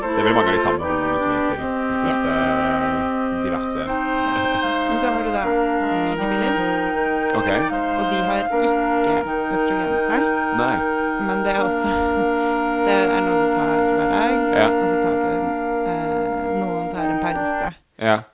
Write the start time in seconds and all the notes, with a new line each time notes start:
0.00 A3 E4 A4 C5
0.42 F4
0.77 B3 D#4 G4 D5
1.17 D4
1.56 C4 D#5
3.85 D#4 C5 G5
4.61 G#3 F5
5.41 A#3 D4 A#4
5.79 G#3
6.16 G3 D#4 G5
6.55 F3
6.93 D#3
7.32 C5
7.53 D5
7.69 G#3 C5 F5
8.49 A#3 D4 A#4
9.23 D#3 D#4 G5
11.54 A#3 D4 F5
16.93 D#4 G5
17.30 D4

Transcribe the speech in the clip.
Det er vel mange av de samme hormonene som er i spill i de fleste Yes. eh, diverse Ja. Men så har du da minipiller, OK. og de har ikke østrogen med seg. Nei. Men det er også Det er noe du tar hver dag, Ja. og så tar du en eh, Noen tar en pause Ja.